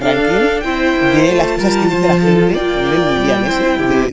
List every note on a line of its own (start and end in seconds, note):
0.00 0.64 D4
0.00 0.63 A4
0.00 0.60 F5
0.60 0.95 C4
0.60 1.26 E4
0.60 1.56 C5
0.60 1.23 G5
0.96 1.27 A#3
1.26 1.59 A3
1.26 3.47 F4
1.26 2.52 A5
1.56 1.90 G3
1.56 1.88 A#4
1.89 2.52 F3
1.89 2.21 C5
2.21 2.53 A4
2.52 3.16 A#3
2.52 3.46 D5
2.52 4.09 G5
3.18 3.49 G3
3.46 3.79 C4
3.46 4.09 E4
3.46 3.77 C5
3.77 4.09 C3
3.77 4.09 G4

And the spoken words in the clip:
ranking de las cosas que dice la gente a nivel mundial, ¿eh? de,